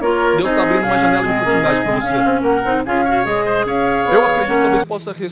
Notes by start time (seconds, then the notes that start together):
0.00 A#3 F4 A#4 C#5
0.42 C4 D#4 G#4 D#5
0.82 C#4 F5
1.22 G#3 C4 D#5
1.44 A#3 C#4
1.63 C4 D#4
1.84 G#3 C4
2.00 C#4 F5
2.24 C4
2.41 A#3 A#4 F#5
2.64 C4 D#4
2.85 C#4 F4 G#4 F5
3.04 F#4 C#5
3.23 G#3 G#4 D#5
3.45 C5
3.65 C#4 C#5 F5
4.05 B3
4.45 A#3 C#4 F#5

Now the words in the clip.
Deus está abrindo uma janela de oportunidade para você. Eu acredito que talvez possa